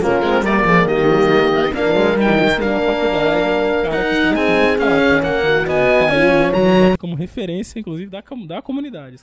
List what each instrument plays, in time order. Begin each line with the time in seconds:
0.00 cello A#3, horn C#4 F4, oboe A#4
0.21 cello G#3, horn C4
0.40 cello G3, horn A#3 A#4, oboe D5
0.64 cello F3, horn G#4
0.84 cello D#3, horn G4, oboe D#5
1.72 cello A#3, horn D4 A#4, oboe F5
1.95 cello G#3
2.16 cello G3, horn D#4, oboe G5
2.40 cello D#3
2.59 cello A#3, horn D4, oboe F5
3.91 cello D#4, horn D#4, oboe F#5
4.34 cello C4, horn G#4, oboe G#5
4.78 cello C#4, horn C#4, oboe F5
5.22 cello A#3, horn A#4, oboe F#5
5.45 horn F#4
5.66 cello B3, horn D#5, oboe G#5
6.08 cello C#4, horn F4 C#5
6.52 cello F#3, horn F#4, oboe A#5